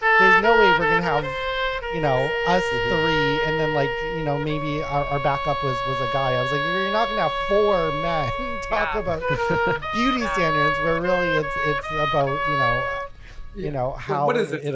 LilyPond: \new Staff \with { instrumentName = "oboe" } { \time 4/4 \tempo 4 = 147 a'4 ais'4 a'8 ais'8 c''4~ | c''8 ais'2.~ ais'8~ | ais'2. cis''4~ | cis''1~ |
cis''1~ | cis''2~ cis''8 b'8 ais'4 | dis''4 cis''2 c''4 | cis''4 dis''4 cis''2 | }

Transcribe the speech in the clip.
there's no way we're going to have you know us mm-hmm. three and then like you know maybe our, our backup was was a guy i was like you're not gonna have four men talk Yeah. about beauty Yeah. standards where really it's it's about you know uh, you know how what is it, it?